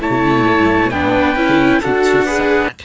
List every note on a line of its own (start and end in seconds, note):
0.00 0.91 A3
0.00 0.91 E4
0.00 0.92 C#5
0.00 0.90 A5
0.90 1.35 B3
0.90 1.36 D4
0.90 1.80 B4
0.90 1.81 G5
1.35 1.81 C#4
1.35 1.82 E4
1.80 2.69 D4
1.80 2.27 F#4
1.80 2.25 A4
1.80 2.69 F#5
2.25 2.69 G#4
2.25 2.69 B4